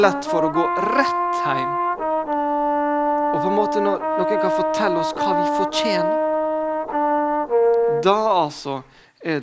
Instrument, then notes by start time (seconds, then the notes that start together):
trombone
0.00 C#4
0.25 D#4
0.53 F4
1.98 D#4
2.26 D4
4.00 D#4
5.17 D4
5.71 D#4
6.92 D4
7.48 A#3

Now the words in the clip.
lett for å gå rett hjem. Og på en måte når noen kan fortelle oss hva vi fortjener, da altså er